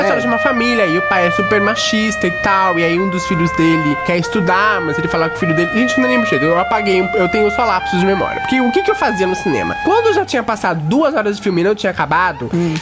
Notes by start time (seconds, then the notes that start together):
0.00 D#5
0.55 D5
1.75 D#5
2.96 C5
4.22 A#4
5.39 D#5
6.58 F5
7.79 G5
8.98 G#5